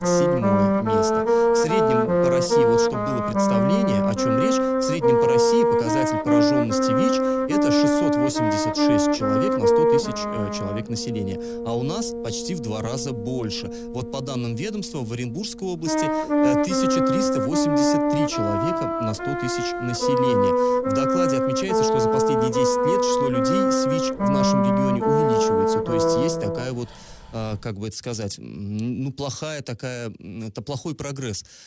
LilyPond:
\new Staff \with { instrumentName = "bassoon" } { \time 4/4 \tempo 4 = 72 f8 g8 a8 ais8 a8 f8 ais8 gis8 | g4 c'4 ais4 dis'8 d'8 | c'4 d'4 dis'8 d'8 c'8 ais8 | gis4 ais2.~ |
ais2. dis'8 d'8 | c'4 d'4 e'4 f'4 | b4 c'4 a4 b4 | c'4 g4 a4 e4 | }